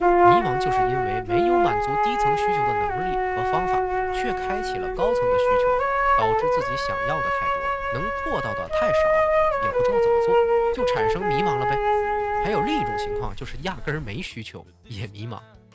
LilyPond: \new Staff \with { instrumentName = "flute" } { \time 4/4 \tempo 4 = 145 f'4 fis'2 f'4 | gis'2. fis'4~ | fis'1 | b'2 cis''4 a'8 b'8 |
cis''1~ | cis''4 dis''2 cis''8 b'8 | ais'2 b'8 a'8 gis'4~ | gis'1 | }